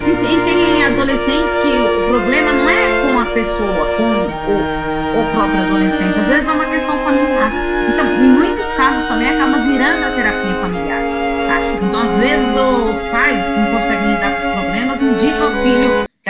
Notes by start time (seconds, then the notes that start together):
0.00 A#2 D4 F4 A#4
1.06 A#3 F4 A#4 D5
2.12 A3 C5 F5
3.21 A#3 A#4 D5
4.27 D#3 D#4 G5
5.35 D#4
5.89 D4
6.42 C4 C5 G#5
7.50 D4 F4 A#4
8.56 D#4 F#5
9.62 C4 G#4
10.70 A#3 C#4 F5
11.78 G#3 C4 F#5
12.83 C#4 F5
14.99 A3 A4 F#5
15.51 G#3 B4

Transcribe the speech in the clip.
E, e tem adolescentes que o problema não é com a pessoa, com o, o próprio adolescente, às vezes é uma questão familiar. Então, em muitos casos também acaba virando a terapia familiar, tá? Então, às vezes os pais não conseguem lidar com os problemas, indicam o filho, que